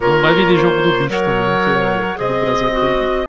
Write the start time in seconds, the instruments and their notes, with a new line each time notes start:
0.00 bassoon A#3, clarinet F4, oboe A#4, flute C#5
0.55 oboe C5
1.08 bassoon F#3, clarinet A#4, oboe C#5, flute F#5
2.15 bassoon C4, clarinet G#4, flute D#5, oboe D#5
2.71 clarinet F#4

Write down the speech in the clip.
Não vai vender jogo do bicho também, que, é, que no Brasil é proibido.